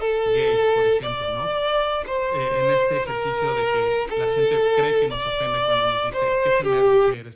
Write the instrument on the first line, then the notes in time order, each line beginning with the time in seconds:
violin
0.00 A4
1.02 D5
2.06 C5
3.06 A#4
4.10 A4
5.10 D5
6.12 C5
6.63 G4